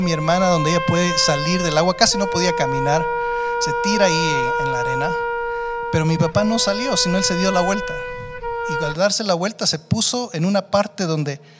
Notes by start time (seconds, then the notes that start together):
0.00 C5
2.11 A#4
6.33 B4
8.41 A#4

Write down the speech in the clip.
mi hermana donde ella puede salir del agua, casi no podía caminar, se tira ahí en la arena, pero mi papá no salió, sino él se dio la vuelta. Y al darse la vuelta se puso en una parte donde